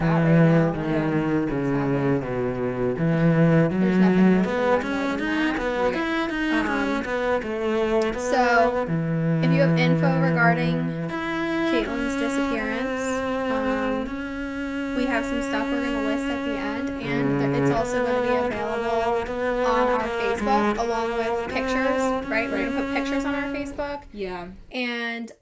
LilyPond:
\new Staff \with { instrumentName = "cello" } { \time 4/4 \tempo 4 = 81 e4 dis4 cis4 b,4 | e4 fis4 b8 cis'8 dis'8 b8 | e'8 dis'8 cis'8 b8 a4 b4 | e2. e'4 |
cis'4 c'2 cis'4~ | cis'2. cis4 | b4 ais4 b4 ais8 gis8 | ais4 c'4 cis'2 | }